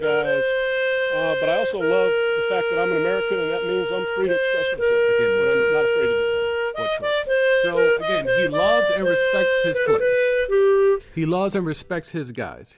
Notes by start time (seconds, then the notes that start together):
0.00 A#4
0.24 C5
1.78 A#4
4.26 C5
4.78 A#4
6.74 D#5
7.01 D5
7.26 C5
7.74 A#4
7.99 D#5
8.24 C5
8.51 D5
9.02 C5
9.74 B4
9.86 A4
9.99 B4
10.48 G4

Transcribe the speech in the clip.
guys. Uh, but I also love the fact that I'm an American, and that means I'm free to express myself. Again, more and I'm not afraid to do that. Boy tropes. So again, he loves and respects his players. He loves and respects his guys.